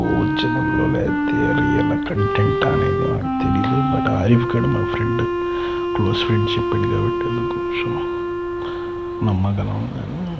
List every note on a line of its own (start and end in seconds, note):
0.00 1.03 D#4
1.03 2.10 D4
2.14 3.19 G4
3.19 4.26 C4
4.28 9.37 F4